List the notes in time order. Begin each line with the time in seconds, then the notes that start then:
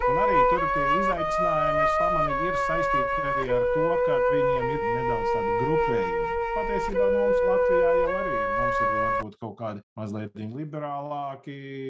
0.00 B4
0.56 C#5
1.15 D#5
2.28 C#5
3.47 B4
4.59 A#4
6.93 B4
8.06 C#5